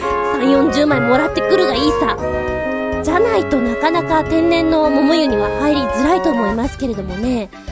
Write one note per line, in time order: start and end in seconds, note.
0.00 0.42 C#4
0.00 0.39 F4
0.00 0.43 G#4
0.00 0.65 C#5
0.39 0.86 F#3
0.39 0.83 F#4
0.39 0.65 A#4
0.65 0.87 C5
0.65 0.88 D#5
0.86 1.32 C#3
0.86 1.52 G#4
0.86 1.33 C#5
0.86 1.33 F5
1.32 1.75 G#3
1.32 1.77 C5
1.32 1.75 D#5
1.52 1.74 F#4
1.74 2.18 A#3
1.74 2.17 F4
1.74 2.06 A#4
1.74 2.18 C#5
2.06 2.17 G#4
2.17 2.62 B3
2.17 3.05 D#4
2.17 2.62 F#4
2.17 3.06 D#5
2.63 3.07 C4
2.63 5.23 G#4
3.06 4.79 C#4
3.06 3.93 C#4
3.06 4.81 E5
3.93 4.37 C#3
4.38 4.81 C#4
4.79 5.25 C4
4.79 5.67 D#4
4.79 5.24 D#5
5.23 5.69 G#3
5.23 5.67 C5
5.23 6.11 G#5
5.69 6.11 C#4
5.69 6.11 F4
5.69 6.56 C#5
6.11 6.55 F#3
6.11 6.33 F#4
6.11 6.56 A#5
6.36 6.56 F4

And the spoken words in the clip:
3、40枚もらってくるがいいさ。じゃないとなかなか天然の桃湯には入りづらいと思いますけれどもね。